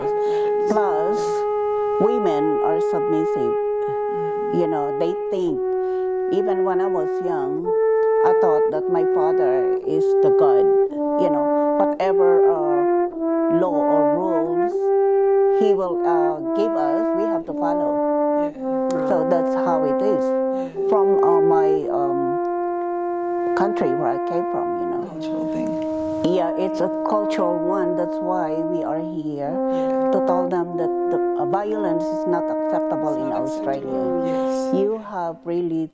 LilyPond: \new Staff \with { instrumentName = "horn" } { \time 4/4 \tempo 4 = 55 gis'1~ | gis'4 fis'2 a'4 | fis'4 g'4 d'4 g'8 f'8 | e'8 d'8 e'16 f'16 g'4 f'8 e'4 |
d'4 c'2 g'4 | f'2. dis'4~ | dis'2. c'4 | f'4 dis'2 c'4 | }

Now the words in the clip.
us. Plus, women are submissive. You know, they think, even when I was young, I thought that my father is the God. You know, whatever uh, law or rules he will uh, give us, we have to follow. Yeah. So that's how it is. Yeah. From uh, my um, country where I came from, you know. Cultural thing. Yeah, it's a cultural one. That's why we are here Yeah. to tell them that the uh, violence is not acceptable It's in not Australia. acceptable. Yes. You have really